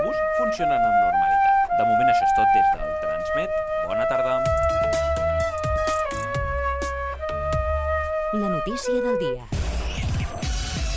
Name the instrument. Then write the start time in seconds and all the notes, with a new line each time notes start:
flute
0.00 D#5
0.58 F5
1.11 G5
1.68 F5
2.20 G5
2.77 D#5
3.87 E5
5.51 D#5
6.05 C#5
7.18 D#5
8.68 C#5
8.83 B4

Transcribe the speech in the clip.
bus funcionen amb normalitat. De moment això és tot des del Transmet. Bona tarda. La notícia del dia.